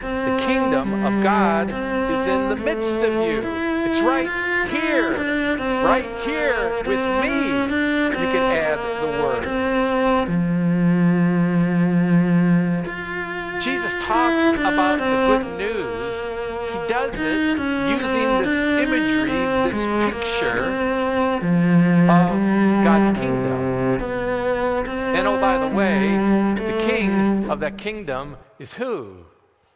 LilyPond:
\new Staff \with { instrumentName = "cello" } { \time 4/4 \tempo 4 = 70 c'4 g4 c'4 a4 | e'4 f'8 e'8 d'8 c'8 ais4 | c'8 cis'8 d'8 c'8 ais4 c'4 | f2. f'4~ |
f'8 e'8 d'8 c'8 ais2 | dis'8 cis'8 c'8 d'8 dis'8 c'8 gis8 ais8 | c'4 f4 g4 c4 | b4 c'4 g4 a8 g8 | }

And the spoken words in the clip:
the kingdom of God is in the midst of you. It's right here, right here with me. You could add the words. Jesus talks about the good news. He does it using this imagery, this picture of God's kingdom. And oh, by the way, the king of that kingdom is who?